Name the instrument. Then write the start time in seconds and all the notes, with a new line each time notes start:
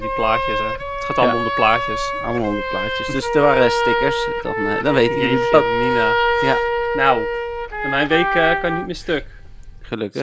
oboe
0.00 C5
0.78 C#5
2.43 C5
3.21 A#4
4.44 A4
4.84 A#4
7.71 G#4
8.09 G4